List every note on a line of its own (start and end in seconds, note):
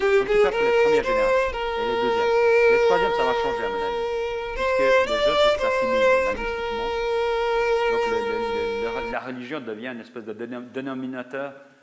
0.00 0.25 G4
0.27 0.52 G#4
0.52 1.03 A#4
1.03 1.52 C5
1.52 4.56 A#4
4.56 5.06 C5
5.06 5.57 D5
5.58 6.34 C5
6.36 9.14 A#4